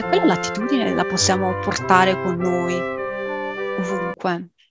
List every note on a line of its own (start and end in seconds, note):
0.00 0.60 F3
0.00 0.58 A4
0.00 1.17 C5
0.00 0.59 F5
0.59 1.19 G3
0.59 1.47 G4
0.59 1.76 D5
1.17 1.77 G2
1.17 1.76 B4
1.47 1.77 F4
1.76 2.37 C3
1.76 2.38 E4
1.76 2.38 G4
1.76 2.36 C5
2.38 2.97 C4
2.38 3.26 G4
2.38 3.57 C5
2.38 2.97 E5
2.97 4.14 G3
2.97 4.14 D5
3.26 3.56 D4
3.56 3.86 G4
3.56 4.14 B4
3.87 4.14 F4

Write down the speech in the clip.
E quella l'attitudine la possiamo portare con noi ovunque,